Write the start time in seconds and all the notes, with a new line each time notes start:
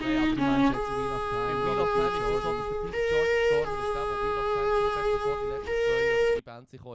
0.00 D#4
0.37 C#4
0.73 G#4
2.92 A#4
3.64 G#4
5.66 A#4